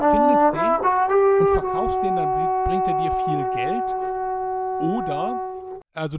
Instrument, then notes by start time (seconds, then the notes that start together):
trombone
0.00 D4
0.53 E4
0.83 F#4
1.09 G4
1.61 F#4